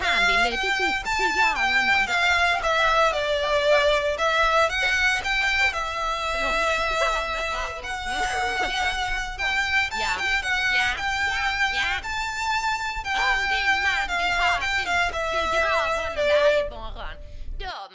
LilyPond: \new Staff \with { instrumentName = "violin" } { \time 4/4 \tempo 4 = 115 f''4 g''4 a''4 g''4 | f''4 e''4 d''2 | e''4 fis''4 g''4 e''4~ | e''2. fis''4~ |
fis''2 g''4 a''8 g''8 | fis''4 g''2 a''4~ | a''4 g''2 f''4 | g''8 f''8 e''2 d''4 | }